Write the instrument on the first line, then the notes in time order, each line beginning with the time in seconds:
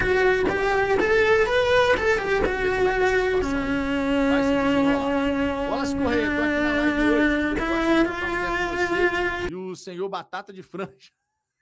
cello
0.00 F#4
0.49 G4
0.99 A4
1.46 B4
1.96 A4
2.18 G4
2.45 F#4
3.41 C#4
6.09 D4
7.59 E4
8.05 F4